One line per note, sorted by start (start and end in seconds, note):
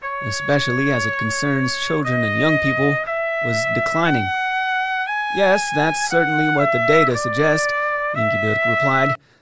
0.01 2.03 C#5
2.03 3.05 D#5
3.06 4.04 E5
4.04 5.06 F#5
5.07 6.08 G#5
6.10 6.59 F#5
6.59 7.10 E5
7.14 8.15 D5
8.15 9.15 E5